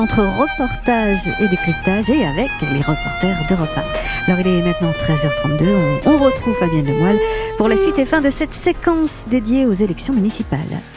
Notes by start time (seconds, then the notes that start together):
0.00 G5
0.83 G#5
1.23 G5
1.82 G#5
2.03 A#5
2.44 G#5
2.60 G5
2.81 F5
3.63 D#5
4.03 G5
4.43 D#5
4.82 D5
5.62 C5
6.03 D5
6.19 C5
6.41 B4
6.85 A4
7.63 G4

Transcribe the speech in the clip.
entre reportage et décryptage et avec les reporters d'Europe 1. Alors il est maintenant 13h32, on, on retrouve Fabienne Lemoyle pour la suite et fin de cette séquence dédiée aux élections municipales.